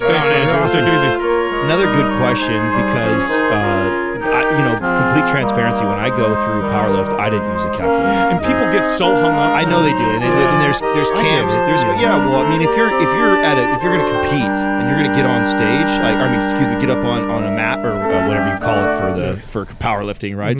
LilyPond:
<<
  \new Staff \with { instrumentName = "flute" } { \time 4/4 \tempo 4 = 100 f''2 cis''4 dis''8 cis''8 | c''4 cis''8 c''8 ais'2 | gis'4 ais'4 c''4 ais'4 | c''4 f''4 dis''4 f''4 |
ais''4 gis''4 ais''4 a''4 | ais''2 a''4. g''8~ | g''1 | d''4 e''2 d''4 | }
  \new Staff \with { instrumentName = "oboe" } { \time 4/4 cis''4 c''4 ais'2 | gis'2. g'4 | f'4 dis'2.~ | dis'4 ais'4 gis'4 ais'4~ |
ais'8 c''8 d''4 dis''8 cis''8 c''4 | ais'8 c''8 d''2 c''4 | ais'1~ | ais'2 a'8 g'8 fis'4 | }
  \new Staff \with { instrumentName = "clarinet" } { \time 4/4 ais'4 f'2 dis'4~ | dis'4 cis'8 dis'8 f'4 dis'4 | c'4 ais4 gis4 dis4 | gis4 cis'4 dis'4 d'4 |
dis'4 f'4 g'4. f'8 | d'4 g'2 fis'4 | d'1~ | d'2 cis'4 a4 | }
  \new Staff \with { instrumentName = "bassoon" } { \time 4/4 ais4 a4 ais8 gis8 g4 | gis8 g8 f8 dis8 cis4 dis4 | f4 g4 gis4 g4 | gis4 ais4 c'4 ais8 gis8 |
fis4 f4 dis4 f4 | g8 a8 ais8 c'8 d'4 d4 | g1~ | g2 a8 g,8 d4 | }
>>